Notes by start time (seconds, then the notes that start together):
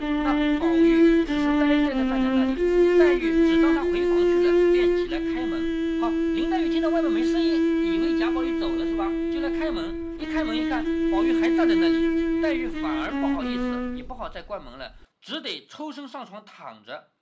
0.00 D4
0.61 E4
1.27 D4
1.91 C4
2.56 F4
3.20 E4
3.80 F4
5.09 E4
10.21 D#4
10.84 E4
12.73 D#4
13.10 C#4
13.40 B3